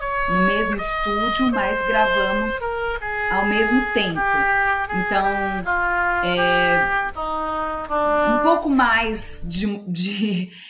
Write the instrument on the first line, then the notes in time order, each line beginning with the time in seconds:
oboe
0.00 C#5
0.78 D#5
1.52 C5
2.60 A#4
3.01 G#4
4.15 G4
4.88 G#4
5.23 G4
5.65 F4
6.36 G4
7.15 D#4
7.88 D4